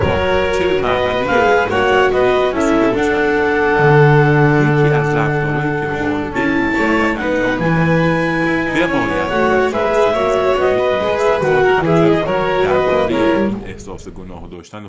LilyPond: <<
  \new Staff \with { instrumentName = "clarinet" } { \time 4/4 \tempo 4 = 142 cis''2 dis''4 f''4 | fis''4 dis''4 e''4 fis''4~ | fis''1~ | fis''2. a''4~ |
a''4 fis''4 gis''2~ | gis''2 fis''4 e''4~ | e''4 dis''4. e''8 fis''4 | e''8 dis''8 cis''4 dis''4 cis''4 | }
  \new Staff \with { instrumentName = "violin" } { \time 4/4 ais'2 b'2 | cis''4 b'4 a'2~ | a'1~ | a'1 |
cis''4 b'2.~ | b'4 cis''2 b'4 | cis''4. b'2 ais'8 | gis'4 ais'4 b'4 ais'4 | }
  \new Staff \with { instrumentName = "viola" } { \time 4/4 fis'2. gis'4 | fis'2 e'4 d'4~ | d'1~ | d'2. e'4~ |
e'4 dis'4 e'2~ | e'2 fis'4 gis'4 | fis'2 gis'4 fis'4 | e'4 fis'2 e'4 | }
  \new Staff \with { instrumentName = "double bass" } { \time 4/4 fis2 b4 ais8 gis8 | ais4 b4 cis'4 d'4~ | d'4 d2.~ | d2 d'4 cis'4 |
a4 b4 e2 | e'8 dis'8 cis'8 b8 a4 gis4 | ais4 b4 gis4 dis4 | e4 fis4 b8 ais8 gis8 g8 | }
>>